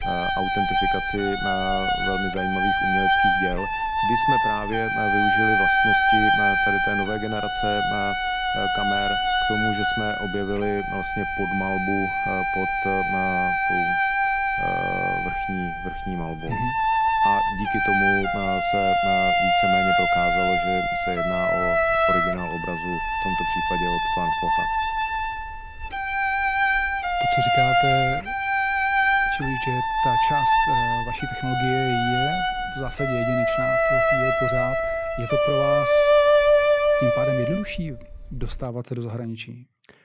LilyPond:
\new Staff \with { instrumentName = "violin" } { \time 4/4 \tempo 4 = 51 g''4 fis''4 g''4 a''4 | g''2 fis''2~ | fis''4 g''2.~ | g''2 a''4 g''8 f''8~ |
f''2 e''4 a''4~ | a''2 g''4 f''4 | g''4 a''4. fis''4. | e''2 d''2 | }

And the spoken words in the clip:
autentifikaci eh, velmi zajímavých uměleckých děl, kdy jsme právě využili vlastnosti tady té nové generace kamer k tomu, že jsme objevili vlastně podmalbu pod tou vrchní, vrchní malbou. Mm-hmm. A díky tomu se víceméně prokázalo, že se jedná o originál obrazu, v tomto případě od Van Gogha to, co říkáte, čili že ta část eh, vaší technologie je v zásadě jedinečná v tuhle chvíli pořád, je to pro vás tím pádem jednodušší dostávat se do zahraničí?